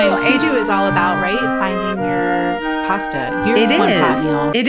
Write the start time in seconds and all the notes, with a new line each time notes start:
0.00 A#3 D4 F4 A#4
0.33 A3
0.66 G3 G4
1.29 C4 D#5
1.63 G#4 C5
1.95 A#3 D4 A#4 F5
2.58 D#4 G5
3.24 B3 D4 G4
3.59 F5
3.88 C4 D#5
4.21 A#3 D4 D5